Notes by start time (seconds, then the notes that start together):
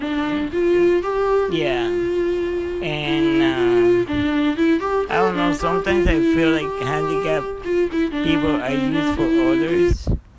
0.00 D4
0.52 F4
1.02 G4
1.49 F4
3.06 E4
3.55 F4
4.07 D4
4.56 E4
4.80 G4
5.10 A4
5.33 D4
5.59 G4
5.86 F4
6.09 E4
6.60 G4
7.64 F4
7.92 E4
8.11 D4
8.66 C4
8.91 D4
9.16 E4
9.68 F4